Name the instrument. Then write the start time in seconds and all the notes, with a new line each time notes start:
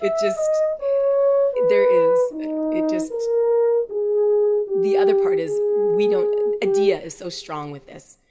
horn
0.00 E5
0.36 D#5
0.79 C#5
1.53 B4
2.31 D#4
3.10 A#4
3.89 G#4
4.67 G4
5.43 G#4
6.60 G4